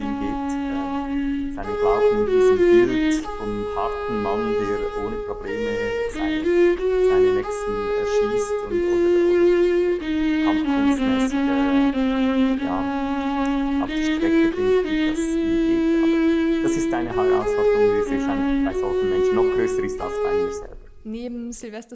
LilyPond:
\new Staff \with { instrumentName = "viola" } { \time 4/4 \tempo 4 = 93 cis'2~ cis'8 gis'4 fis'8 | f'8 dis'8 gis'2.~ | gis'8 ais'4 dis'8 f'8 fis'4 gis'8~ | gis'4. f'2 dis'8~ |
dis'8 cis'8 c'8 cis'4 c'4 cis'8~ | cis'4. dis'8 e'8 fis'8 dis'8 e'8~ | e'2~ e'8 fis'8 gis'4 | cis'4 fis'2 gis'4 | }